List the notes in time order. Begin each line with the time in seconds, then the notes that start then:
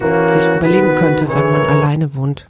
0.00 E3 A#3 C#4 F#4
0.62 D#3 B3 F#4 B4
1.26 C#3 E3 G#4 C#5
1.56 A#4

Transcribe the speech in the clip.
sich überlegen könnte, wenn man alleine wohnt.